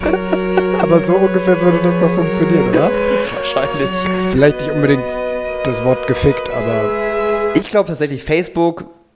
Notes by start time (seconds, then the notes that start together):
0.00 F#3 F#4 A#4 C#5
1.08 G#4 B4
1.65 F3
2.19 F#3 A#4
2.71 G#3 B4
3.26 A#3 F#4 C#5
3.83 F#3
4.36 B3 B4 D#5
5.45 A#3
6.50 G#3 G#4 E5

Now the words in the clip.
aber so ungefähr würde das doch funktionieren, oder? Wahrscheinlich. Vielleicht nicht unbedingt das Wort gefickt, aber Ich glaube tatsächlich, Facebook